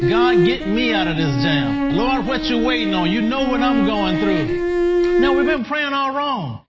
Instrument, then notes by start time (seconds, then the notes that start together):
viola
0.00 F4
0.59 D#4
1.15 C#4
2.24 D#4
3.38 C#4
3.93 D#4
4.46 F4